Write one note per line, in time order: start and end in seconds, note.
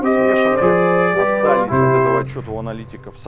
0.00 0.56 C4
0.00 0.59 G4
0.00 1.11 C5
0.00 0.56 D#5
0.56 1.13 F3
0.56 1.16 G#4
0.56 1.67 D5
1.13 1.69 G3
1.13 1.44 G4
1.13 1.69 B4
1.44 1.68 F4
1.68 2.26 C3
1.68 2.23 E4
1.68 2.24 G4
1.68 2.26 C5